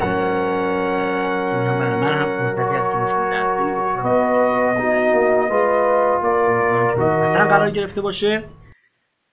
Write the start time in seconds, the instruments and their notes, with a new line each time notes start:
0.00 tuba F#3, trombone C#4, horn A#4, trumpet F#5
2.56 trombone F#4, trumpet C#5
4.01 tuba B3, horn B4, trumpet D#5
4.77 trombone D#4, horn F#4
5.12 tuba A#3
5.48 tuba G#3, trombone F4, horn B4
6.20 tuba A#3, horn A#4, trumpet D5
6.96 tuba D#3, trombone F#4, trumpet D#5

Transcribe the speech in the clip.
این هم برای من هم فرصتی هست که با شما دردلی بکنم و تجربیات هم رو تعریف بکنم. امیدوارم که مورد پسند قرار گرفته باشه.